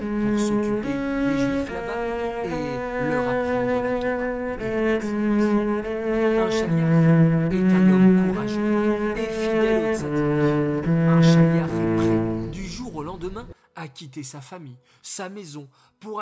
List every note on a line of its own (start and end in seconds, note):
0.00 0.83 G#3
0.83 1.67 C#4
1.68 2.50 A#3
2.50 4.58 B3
4.59 5.00 A3
5.01 5.83 G#3
5.83 6.67 A3
6.67 7.50 E3
7.50 8.33 F#3
8.33 9.16 G#3
9.16 9.99 A3
9.99 10.83 D3
10.85 11.68 E3
11.68 12.51 A2